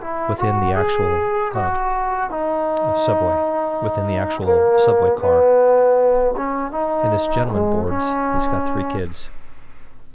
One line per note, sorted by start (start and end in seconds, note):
0.00 0.38 E4
0.38 0.75 F#4
0.75 1.52 G#4
1.54 2.30 F#4
2.30 4.42 D#4
4.42 5.19 A#3
5.19 6.34 B3
6.36 6.71 C#4
6.71 7.48 D#4
7.52 7.87 G#3
7.87 9.02 C#4